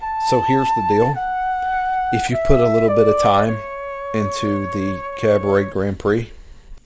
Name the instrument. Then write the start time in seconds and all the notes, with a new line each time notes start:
flute
0.00 A5
1.13 F#5
2.31 E5
2.87 D5
3.46 C#5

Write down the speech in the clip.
So here's the deal. If you put a little bit of time into the Cabaret Grand Prix,